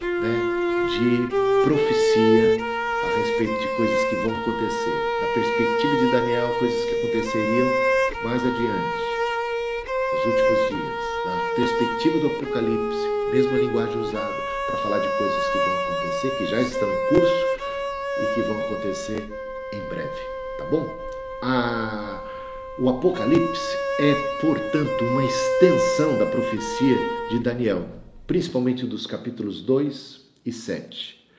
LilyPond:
\new Staff \with { instrumentName = "violin" } { \time 4/4 \tempo 4 = 70 f'4. g'8 a'4 ais'4 | c''4 ais'2.~ | ais'8 c''4 ais'2 c''8~ | c''8 ais'2 gis'4.~ |
gis'8 cis''2. c''8~ | c''8 cis''2 c''4.~ | c''2. cis''4~ | cis''4 c''2 ais'4 | }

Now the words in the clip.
né, de profecia a respeito de coisas que vão acontecer. Da perspectiva de Daniel, coisas que aconteceriam mais adiante dos últimos dias, da perspectiva do Apocalipse, mesma linguagem usada para falar de coisas que vão acontecer, que já estão em curso e que vão acontecer em breve, tá bom? A, o Apocalipse é, portanto, uma extensão da profecia de Daniel, principalmente dos capítulos 2 e 7,